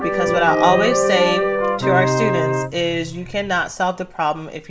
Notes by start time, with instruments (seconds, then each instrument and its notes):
0.00 tuba G3, trombone G4, horn B4, trumpet D5
0.27 tuba F3
0.46 tuba D#3, horn C5, trumpet D#5
0.68 tuba F3
0.90 tuba G3, trumpet D5
1.13 trombone D4
1.36 trombone G4, horn B4
1.59 trombone F4
1.80 tuba C3, trombone D#4, horn G4, trumpet C5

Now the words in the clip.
Because what I always say to our students is you cannot solve the problem if